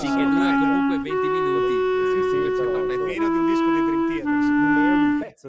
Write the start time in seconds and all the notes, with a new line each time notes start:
0.00 C#4
1.06 F#4
3.14 E4
4.21 D4